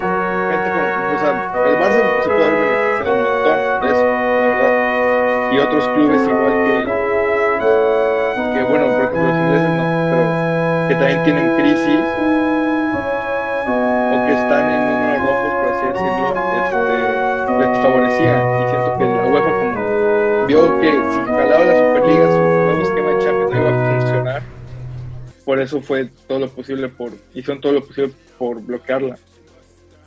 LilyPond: <<
  \new Staff \with { instrumentName = "trumpet" } { \time 4/4 \tempo 4 = 79 cis''2 dis''4 e''4 | fis''4 dis''2. | cis''16 dis''8. e''4 fis''2 | gis''1~ |
gis''1~ | gis''4 ais''8 gis''8 fis''4 dis''4~ | dis''4 cis''4 b'4 cis''4 | dis''4 cis''2 b'4 | }
  \new Staff \with { instrumentName = "horn" } { \time 4/4 ais'2 b'2 | cis''4 b'2. | a'4 gis'4 cis''4 b'4~ | b'1~ |
b'4 cis''4 dis''2 | cis''2.~ cis''8 b'8~ | b'4 ais'4 gis'4 fis'8 e'8 | dis'4 gis'4 fis'2 | }
  \new Staff \with { instrumentName = "trombone" } { \time 4/4 fis'2. gis'4 | fis'1~ | fis'4 e'2 dis'4 | e'1~ |
e'2 fis'2 | f'4 fis'8 f'8 fis'2~ | fis'2 dis'4 cis'4 | b2 ais4 dis'4 | }
  \new Staff \with { instrumentName = "tuba" } { \time 4/4 fis2 b8 ais8 gis4 | ais4 b2. | c'4 cis'4 a4 b4 | e2. e'4 |
dis'4 cis'4 b2 | cis'4 fis4 ais4 b4 | b,4 fis4 gis4 ais4 | b4 e4 fis4 b,4 | }
>>